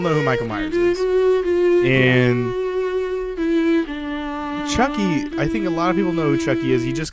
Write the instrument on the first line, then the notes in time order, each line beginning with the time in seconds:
viola
0.00 A#4
0.50 D#4
0.71 F4
0.95 F#4
1.43 F4
1.94 F#4
3.37 E4
3.86 D4
5.31 E4